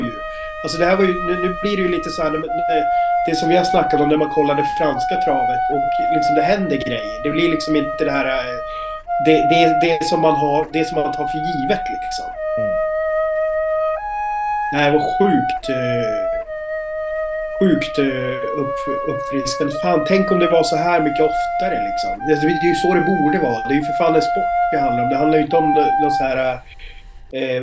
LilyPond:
\new Staff \with { instrumentName = "flute" } { \time 4/4 \tempo 4 = 73 dis''2. f''4 | fis''4 gis''4 fis''4 f''4 | dis''2. f''4 | gis''4 fis''2 dis''4~ |
dis''4 gis''4 fis''4 e''4 | dis''2 cis''2 | dis''4 f''2 g''4~ | g''4 f''2 g''4 | }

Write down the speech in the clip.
ju. Alltså det här var ju, nu, nu blir det ju lite så här, det som vi har snackat om när man kollar det franska travet och liksom det händer grejer. Det blir liksom inte det här, eh, det, det, det, som man har, det som man tar för givet liksom. Mm. Nej, det var sjukt. eh, Sjukt eh, upp, uppfriskande. Fan, tänk om det var så här mycket oftare liksom. Det är ju så det borde vara. Det är ju för fan en sport det handlar om. Det handlar ju inte om någon så här, eh,